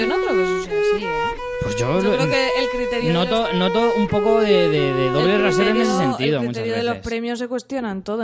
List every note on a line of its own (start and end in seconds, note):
0.00 0.65 F#4
0.68 1.01 G#4
1.01 1.35 A#4
1.37 3.40 B4
3.40 4.08 A#4
4.10 4.76 G#4
4.76 6.12 F#4